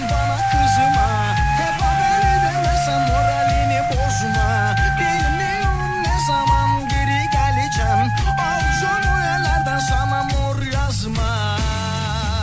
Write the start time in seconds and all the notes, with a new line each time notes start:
0.00 F5
0.36 G5
1.06 G#5
1.80 G5
2.52 F5
3.96 G5
5.75 G#5
6.07 A#5
6.80 G#5
7.86 G5
8.04 G#5
8.24 G5